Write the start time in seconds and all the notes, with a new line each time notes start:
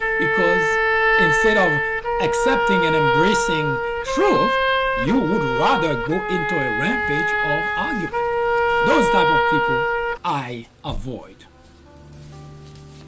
0.00 A4
2.03 A#4
4.06 C5
5.07 A#4
6.10 G#4
8.12 A#4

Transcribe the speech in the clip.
because instead of accepting and embracing truth, you would rather go into a rampage of argument. Those type of people I avoid.